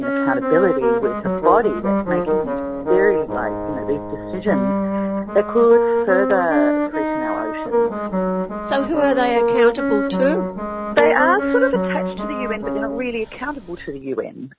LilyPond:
\new Staff \with { instrumentName = "bassoon" } { \time 4/4 \tempo 4 = 148 cis'4 c'4 ais8 gis8 fis8 dis8 | gis8 g8 f8 dis8 cis4 dis4 | gis,2. g4~ | g4 gis4 ais4 c'4 |
d'4 dis'2 ais8 gis8 | fis4 gis4 cis4 ais4 | cis'4 fis4 gis4 ais8 c'8 | cis'4 fis4 gis4 cis4 | }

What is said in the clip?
and accountability with a body that's making these very, like, you know, these decisions that could further threaten our oceans. So who are they accountable to? They are sort of attached to the UN, but they're not really accountable to the UN.